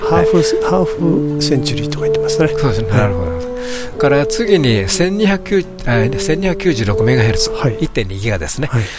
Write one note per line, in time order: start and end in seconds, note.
0.00 0.97 A3
0.97 1.95 D3
1.98 2.94 A3
2.94 3.92 B3
3.96 4.43 A3
4.43 4.91 G3
4.91 5.89 F#3
5.91 6.89 G3
6.90 7.87 A3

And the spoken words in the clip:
ハーフ、ハーフセンチュリーとか言ってますね。そうですね、なるほど。から次に1296メガヘルツ、1.2ギガですね、はい、